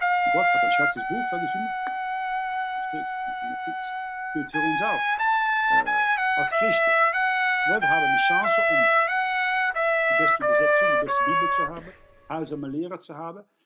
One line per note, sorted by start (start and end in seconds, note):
0.00 0.95 F5
0.95 4.52 F#5
4.52 5.18 G#5
5.18 5.84 A5
5.85 6.17 G#5
6.17 6.50 F#5
6.51 7.13 E5
7.13 7.78 F#5
7.80 8.44 G5
8.44 9.07 E5
9.07 9.73 F#5
9.74 10.40 E5
10.41 11.06 D5
11.07 11.72 C#5